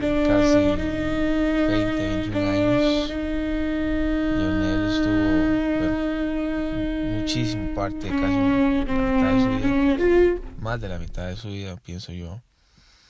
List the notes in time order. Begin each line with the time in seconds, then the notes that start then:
0.00 D4
0.77 D#4
2.33 D4
3.08 D#4
8.09 C#4
8.86 C4
9.61 C#4
9.98 F4